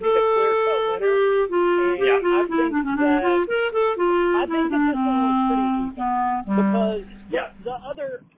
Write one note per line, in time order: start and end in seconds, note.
0.00 0.99 A4
0.99 1.48 G4
1.48 1.97 F4
1.97 2.21 G4
2.21 2.46 F4
2.48 2.70 E4
2.70 2.83 D4
2.83 2.95 C#4
2.95 3.20 D4
3.21 3.46 F4
3.47 3.71 A#4
3.72 3.96 A4
3.96 4.46 F4
4.47 4.69 E4
4.69 4.92 D4
4.92 5.91 C4
5.96 6.43 B3
6.43 6.93 G3